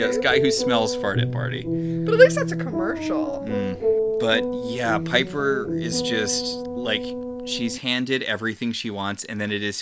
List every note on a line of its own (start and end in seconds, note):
0.00 0.27 B3
0.29 0.56 A3
0.57 1.11 B3
1.14 1.63 B2
1.63 2.70 E3
2.72 2.96 E4
2.96 3.22 D#4
3.22 3.49 C#4
3.49 3.76 B3
3.81 4.31 A3
4.31 4.85 B3
4.85 5.11 E3
5.12 5.37 F#3
5.37 5.64 G#3
5.66 5.91 E3
5.91 7.78 B3